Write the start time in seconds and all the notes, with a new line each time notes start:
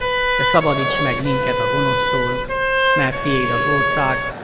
0.00 B4
0.60 C#5
1.24 B4
2.48 C5
3.11 C#5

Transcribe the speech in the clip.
de szabadíts meg minket a gonosztól, mert tiéd az ország,